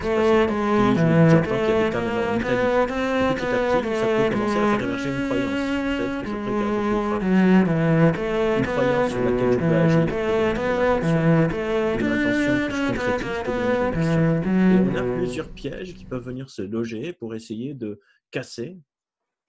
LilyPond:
\new Staff \with { instrumentName = "cello" } { \time 4/4 \tempo 4 = 125 a4 gis4 e4 a4 | ais4 b4 c'4 b4 | a4 gis4 cis'2~ | cis'4 gis2 fis4 |
e4 a4 b4 b,4 | e4 a4 b4 e4 | a4 d'4. cis'8 b8 ais8 | b4 e4 fis4 b,4 | }